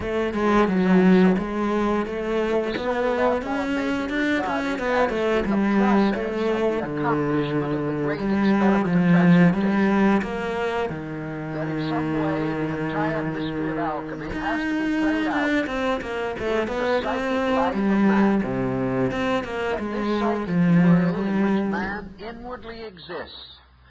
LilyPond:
\new Staff \with { instrumentName = "cello" } { \time 4/4 \tempo 4 = 88 a8 gis8 fis4 gis4 a4 | b4 cis'4 d'8 cis'8 b8 a8 | g4 a4 d2 | g4 f4 g4 ais4 |
dis1~ | dis4 dis'4. d'8 c'8 ais8 | a8 b8 c'4 g4 c4 | c'8 ais8 gis4 f4 g4 | }